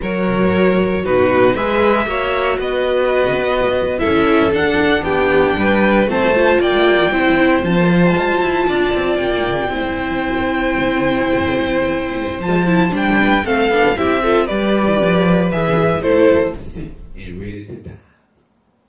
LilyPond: <<
  \new Staff \with { instrumentName = "violin" } { \time 4/4 \tempo 4 = 116 cis''2 b'4 e''4~ | e''4 dis''2~ dis''8. e''16~ | e''8. fis''4 g''2 a''16~ | a''8. g''2 a''4~ a''16~ |
a''4.~ a''16 g''2~ g''16~ | g''1 | a''4 g''4 f''4 e''4 | d''2 e''4 c''4 | }
  \new Staff \with { instrumentName = "violin" } { \time 4/4 ais'2 fis'4 b'4 | cis''4 b'2~ b'8. a'16~ | a'4.~ a'16 g'4 b'4 c''16~ | c''8. d''4 c''2~ c''16~ |
c''8. d''2 c''4~ c''16~ | c''1~ | c''4. b'8 a'4 g'8 a'8 | b'2. a'4 | }
  \new Staff \with { instrumentName = "viola" } { \time 4/4 fis'2 dis'4 gis'4 | fis'2.~ fis'8. e'16~ | e'8. d'2. c'16~ | c'16 f'4. e'4 f'4~ f'16~ |
f'2~ f'8. e'4~ e'16~ | e'1 | f'8 e'8 d'4 c'8 d'8 e'8 f'8 | g'2 gis'4 e'4 | }
  \new Staff \with { instrumentName = "cello" } { \time 4/4 fis2 b,4 gis4 | ais4 b2~ b8. cis'16~ | cis'8. d'4 b4 g4 a16~ | a8. ais4 c'4 f4 f'16~ |
f'16 e'8 d'8 c'8 ais4 c'4~ c'16~ | c'1 | f4 g4 a8 b8 c'4 | g4 f4 e4 a4 | }
>>